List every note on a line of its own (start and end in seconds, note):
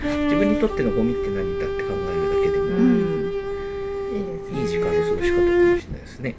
0.02 0.67 D4
0.68 4.53 G4
4.53 5.18 G#4
5.19 5.80 F4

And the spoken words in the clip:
自分にとってのゴミって何だって考えるだけでも、うん。いいですね。いい時間の過ごし方かもしれないですね。